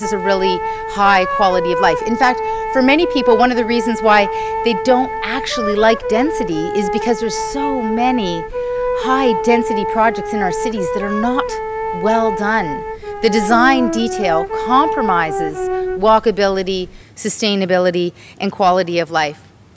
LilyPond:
\new Staff \with { instrumentName = "flute" } { \time 4/4 \tempo 4 = 120 a'2 cis''4 b'4 | a'2 b'4 a'4~ | a'2. d''8 cis''8 | b'8 a'8 gis'4 a'2~ |
a'4 b'4 a'2 | gis'4 a'8 b'8 cis''8 b'8 a'4~ | a'2 gis'4 e'4 | fis'8 g'8 a'4. g'8 fis'4 | }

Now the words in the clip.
is a really high quality of life. In fact, for many people, one of the reasons why they don't actually like density is because there's so many high density projects in our cities that are not well done. The design detail compromises walkability, sustainability, and quality of life.